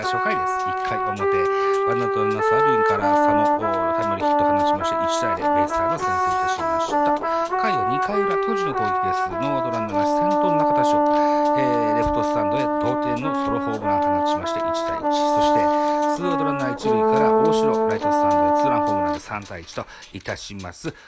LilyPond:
\new Staff \with { instrumentName = "trombone" } { \time 4/4 \tempo 4 = 100 fis'2 g'2 | a'4 d'4 e'4 d'4 | e'4 d'8 e'8 fis'4 e'8 d'8 | e'8 fis'4 g'4 fis'4 e'8~ |
e'8 d'2.~ d'8~ | d'2 cis'4 d'4 | e'4 d'2 cis'4 | a2 d'2 | }